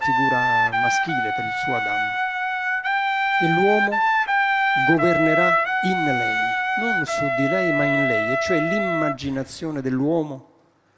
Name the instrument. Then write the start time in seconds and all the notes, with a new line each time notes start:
trumpet
0.00 A5
0.72 G5
1.07 F#5
2.83 G5
3.91 A5
4.27 G5
4.98 E5
5.65 F#5
7.07 E5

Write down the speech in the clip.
figura maschile, per il suo Adam. E l'uomo governerà in lei, non su di lei ma in lei, e cioè l'immaginazione dell'uomo,